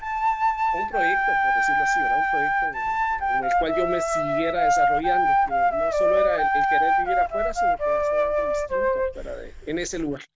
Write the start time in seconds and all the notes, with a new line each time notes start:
0.00 A5
0.91 G5
2.73 A5
3.20 G5
3.42 F5
3.65 E5
4.54 F5
5.03 G5
5.49 F5
5.71 E5
5.92 D5
6.37 G5
7.05 F5
7.30 E5
7.55 F5
7.78 D5
8.69 C5